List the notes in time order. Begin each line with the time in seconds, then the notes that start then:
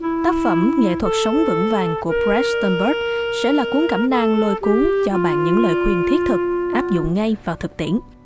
0.00 E4
1.01 A4
2.08 A#4
4.09 A4
4.60 G4
5.10 F4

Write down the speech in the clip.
tác phẩm nghệ thuật sống vững vàng của Prestonberg sẽ là cuốn cẩm nang lôi cuốn cho bạn những lời khuyên thiết thực áp dụng ngay vào thực tiễn